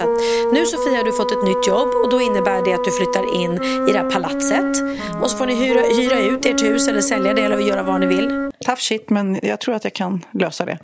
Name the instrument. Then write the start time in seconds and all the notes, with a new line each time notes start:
bassoon
0.00 A#3
0.73 B3
3.56 C4
4.24 C#4
4.98 G#3
5.67 A#3
6.04 C4
6.40 C#4
7.09 C4
7.81 C#4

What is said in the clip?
att nu Sofia har du fått ett nytt jobb och då innebär det att du flyttar in i det här palatset mm. och så får ni hyra, hyra ut ert hus eller sälja det eller göra vad ni vill. Tough shit, men jag tror att jag kan lösa det.